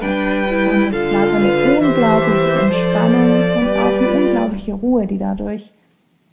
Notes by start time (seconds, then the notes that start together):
0.00 G3 D4 B4 G5
0.50 E4
0.90 D3 F4 A4 F5
1.40 B4
1.78 E3 G4 C5 E5
2.69 F3 A4 D5
3.60 G3 G4 B4
4.04 F4